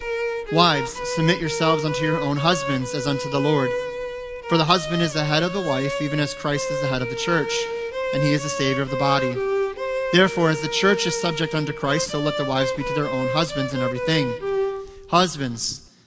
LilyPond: \new Staff \with { instrumentName = "violin" } { \time 4/4 \tempo 4 = 129 ais'4 gis'8 ais'8 b'4 ais'4 | b'4 cis''4 b'2~ | b'4. ais'8 dis''4 cis''4~ | cis''2 c''4 ais'4~ |
ais'4 c''4 cis''4 c''4 | g'4 c''4 ais'2~ | ais'4. c''8 d''4 c''8 b'8 | c''4 d''8 c''8 b'4 g'4 | }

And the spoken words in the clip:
Wives, submit yourselves unto your own husbands as unto the Lord. For the husband is the head of the wife, even as Christ is the head of the church, and he is the Savior of the body. Therefore, as the church is subject unto Christ, so let the wives be to their own husbands in everything. Husbands,